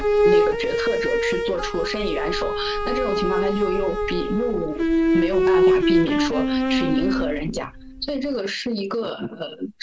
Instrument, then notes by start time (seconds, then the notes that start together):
viola
0.00 G#4
0.52 A#4
1.57 G#4
4.78 E4
5.30 F#4
5.81 E4
6.08 D4
6.31 C4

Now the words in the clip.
那个决策者去做出伸以援手，那这种情况他就又避又没有办法避免说去迎合人家，所以这个是一个呃